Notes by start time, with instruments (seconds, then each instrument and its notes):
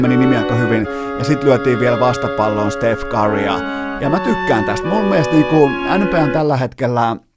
0.00 bassoon D4, clarinet F#4 A4, oboe F#5
0.42 clarinet B4
0.80 bassoon C#4, clarinet G#4 C#5, oboe F5
3.21 bassoon A3, clarinet C#4, oboe F#5
3.61 bassoon G#3
4.02 bassoon F#3, clarinet F#4, oboe A5
4.82 bassoon B3, clarinet D5, oboe G#5
5.61 bassoon C#4, clarinet F4 C#5
6.01 clarinet B4